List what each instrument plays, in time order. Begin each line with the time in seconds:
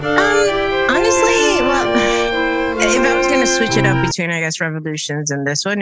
0.00 double bass D4, clarinet A4, violin D5, oboe F5
0.46 double bass E4, clarinet G4, oboe G5
0.70 violin C5
0.91 clarinet F4, double bass F4, oboe A5
1.15 double bass E4
1.36 double bass D4, violin D5
1.60 double bass C4
1.84 double bass A#3, oboe G5
2.30 clarinet E4, violin C5
2.73 double bass A3, clarinet F4, oboe F5
2.96 double bass A#3, oboe G5
3.21 double bass C4
3.66 double bass C3, clarinet E4
3.91 violin A#4